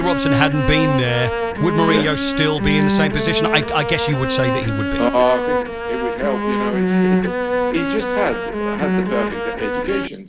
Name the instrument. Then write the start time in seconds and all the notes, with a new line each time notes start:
cello
0.00 C#4
0.52 C4
1.03 A#3
1.56 G#3
2.03 C#4
2.58 G3
3.10 A3
3.62 A#3
4.12 C4
4.66 C#4
5.21 B3
5.65 A#3
6.21 G#3
6.72 F#3
7.26 B3
7.75 C#4
7.99 B3
8.28 A#3
8.53 G#3
8.80 F#3
9.05 G#3
9.31 A#3
9.60 B3
9.87 C#4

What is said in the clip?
mm. Robson hadn't been there, would Mourinho yeah. still be in the same position? I, I, guess you would say that he would be. Uh, I think it would help. You know, it's it's he just had had the perfect education.